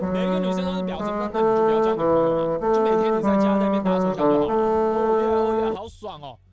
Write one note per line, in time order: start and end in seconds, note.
0.00 0.96 F#3
0.97 1.29 G#3
1.32 1.96 A3
1.96 2.59 E3
2.60 3.21 A3
3.21 3.83 G3
3.83 4.15 F#3
4.17 4.47 D3
4.47 5.74 A3